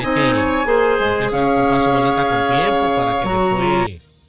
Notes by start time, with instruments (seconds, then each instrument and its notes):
0.00 bassoon C4, clarinet D#4, oboe D#5, flute G#5
0.35 oboe C#5
0.64 bassoon A#3, clarinet G#4, oboe C5
0.99 bassoon G#3
1.31 bassoon C#4, oboe C#5, flute F5
2.60 bassoon C#3
3.23 bassoon F#3, clarinet F#4, flute A#5
3.57 clarinet F4